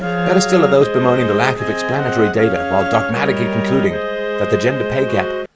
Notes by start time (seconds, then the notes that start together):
0.00 F3 G#4 C#5 F5
0.37 F#3
0.77 G#3 C5 D#5
1.56 C4 D#5 G#5
1.96 F#5
2.34 C#4 C#5 F5
3.11 G3 A#4 D#5
3.89 G#3 G#4 C5
5.05 F#4